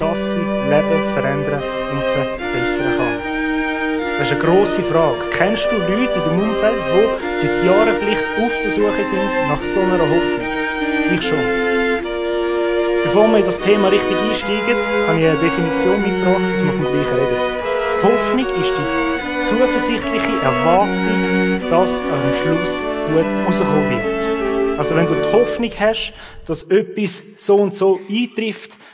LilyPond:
<<
  \new Staff \with { instrumentName = "violin" } { \time 4/4 \tempo 4 = 75 d''2 dis''4 f''8 g''16 gis''16 | g''4 f''8 dis''8 d''2 | dis''4 f''4 g''4 a''4 | ais''4 g''4 f''4 d''4~ |
d''4 dis''4 f''4 fis''4~ | fis''4 dis''4 e''4 fis''4~ | fis''4 e''4 fis''4 d''4~ | d''4 e''2 d''4 | }
  \new Staff \with { instrumentName = "violin" } { \time 4/4 b'2 c''4 ais'4~ | ais'2. d''4 | c''4 ais'2 c''4 | ais'2 a'4 ais'4~ |
ais'4 fis'4 b'4 cis''8 b'8 | ais'4 b'2 cis''4 | b'4 cis''4 ais'4 fis'4~ | fis'4 b'4 a'8 g'8 fis'4 | }
  \new Staff \with { instrumentName = "viola" } { \time 4/4 g'2. f'4 | dis'4 f'2 g'4~ | g'4 f'4 dis'2 | f'4 dis'8 d'8 c'4 f'4~ |
f'4 dis'4 gis'4 cis'4 | fis'2 gis'4 fis'8 e'8 | d'4 cis'8 b8 cis'4 b8 cis'8 | d'2 cis'4 a4 | }
  \new Staff \with { instrumentName = "cello" } { \time 4/4 g2 c'4 d'4 | dis'4 d'4 ais4 b4 | c'4 d'4 dis'4 c'4 | d'4 dis'4 f'4 ais4~ |
ais4 b4 gis4 ais4 | fis4 b4 ais8 gis8 ais4 | b4 ais4 fis4 b4~ | b8 a8 g4 a4 d4 | }
>>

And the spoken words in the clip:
dass sie Leben verändern und verbessern kann? Das ist eine grosse Frage. Kennst du Leute in deinem Umfeld, die seit Jahren vielleicht auf der Suche sind nach so einer Hoffnung? Ich schon. Bevor wir in das Thema richtig einsteigen, habe ich eine Definition mitgebracht, dass wir vom Gleichen reden. Hoffnung ist die zuversichtliche Erwartung, dass am Schluss gut rauskommen wird. Also wenn du die Hoffnung hast, dass etwas so und so eintrifft,